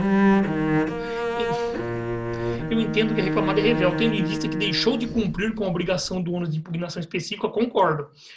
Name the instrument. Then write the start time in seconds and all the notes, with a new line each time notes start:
cello
0.00 G3
0.46 D#3
0.88 A#3
1.76 A#2
2.58 D#3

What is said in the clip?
Eu entendo que a reclamada é revel, tendo em vista que deixou de cumprir com a obrigação do ônus de impugnação específica, concordo.